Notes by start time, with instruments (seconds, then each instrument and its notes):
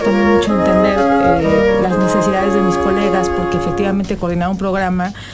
0.00 bassoon A#3, horn F4, viola A#4, flute C#5
0.44 bassoon C4, horn D#4, viola G#4, flute D#5
0.93 horn C#4, bassoon C#4, flute F5
1.38 bassoon G3, horn A#3, viola A#4, flute D#5
1.64 flute C#5
1.87 bassoon G#3, horn D#4, viola G#4, flute C5
2.34 bassoon C#3, horn F4, flute C#5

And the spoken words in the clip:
también mucho a entender eh, las necesidades de mis colegas, porque efectivamente coordinar un programa,